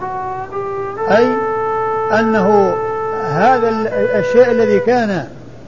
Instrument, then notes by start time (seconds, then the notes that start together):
trombone
0.00 F#4
0.51 G4
0.96 A4
3.90 B4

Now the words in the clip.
أي أنه هذا الشيء الذي كان